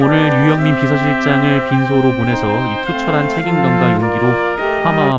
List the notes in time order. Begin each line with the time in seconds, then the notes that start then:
0.00 B3 D4 G4 D5
0.56 C4 E5
1.71 G5
2.27 D#4 C5
2.86 A3 C4 F5
3.42 F3 F4 A4
4.00 A#3 A#4 D5
4.56 A3 G4 D#5
4.83 G3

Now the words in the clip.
오늘 유영민 비서실장을 빈소로 보내서 이 투철한 책임감과 용기로 화마와